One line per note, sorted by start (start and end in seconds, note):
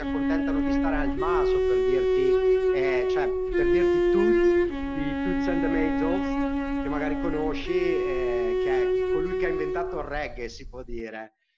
0.00 1.18 C#4
1.18 3.52 F#4
3.52 4.70 F4
4.70 7.64 C#4
7.65 10.00 F#4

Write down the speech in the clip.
accontentano di stare al maso per dirti, eh, cioè per dirti Toots di Toots and the Maytals, che magari conosci, eh, che è colui che ha inventato il reggae, si può dire.